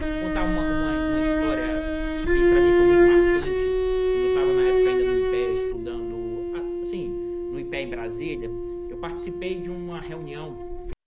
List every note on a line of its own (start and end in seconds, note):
0.00 2.26 D#4
2.26 3.41 F4
3.44 5.72 F#4
5.72 10.91 F4